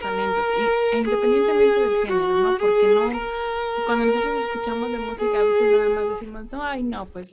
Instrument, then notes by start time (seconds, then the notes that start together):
violin
0.00 A#4
1.04 G#4
2.08 F#4
2.59 G#4
3.12 A#4
5.17 G#4